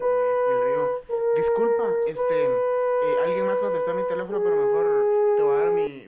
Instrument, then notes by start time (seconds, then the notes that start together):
horn
0.00 B4
1.09 A#4
2.15 B4
4.29 G#4